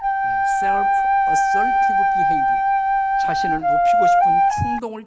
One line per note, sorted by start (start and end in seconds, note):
0.00 3.60 G5
3.61 4.19 F5
4.19 4.49 G5
4.49 4.79 G#5